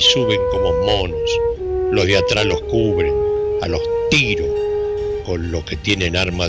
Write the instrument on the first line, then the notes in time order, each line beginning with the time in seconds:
horn
0.00 B4
1.08 A#4
1.57 F#4
2.09 B4
2.37 A4
2.61 G#4
3.66 A#4
4.21 G#4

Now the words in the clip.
suben como monos. Los de atrás los cubren, a los tiros, con los que tienen arma